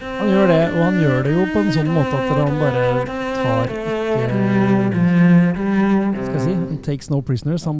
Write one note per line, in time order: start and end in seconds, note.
0.00 0.61 C4
0.63 1.24 D4
1.26 1.85 D#4
1.85 2.47 C4
2.47 3.06 B3
3.06 3.67 C4
3.67 4.29 A3
4.30 4.91 G3
4.93 5.54 F3
5.55 6.13 G3
6.13 6.74 C3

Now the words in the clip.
Han gjør det, og han gjør det jo på en sånn måte at han bare tar ikke Hva skal jeg si? Han takes no prisoners. Han